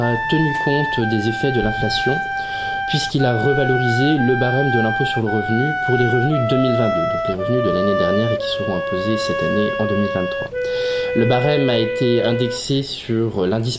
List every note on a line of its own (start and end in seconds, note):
0.00 1.00 A5
1.00 3.11 G5
3.18 4.16 F#5
4.16 5.21 G5
5.25 6.30 F#5
6.30 7.35 E5
7.36 8.38 D5
8.38 10.49 C#5
10.51 12.62 B4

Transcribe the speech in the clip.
a tenu compte des effets de l'inflation puisqu'il a revalorisé le barème de l'impôt sur le revenu pour les revenus 2022, donc les revenus de l'année dernière et qui seront imposés cette année en 2023. Le barème a été indexé sur l'indice